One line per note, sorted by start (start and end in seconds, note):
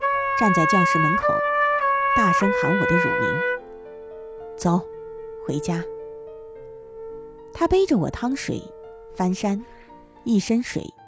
0.00 1.20 C#5
1.22 1.80 D5
1.80 2.40 C#5
2.41 3.59 B4
3.59 9.59 A4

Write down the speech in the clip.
站在教室门口，大声喊我的乳名：“走，回家。”他背着我趟水，翻山，一身水，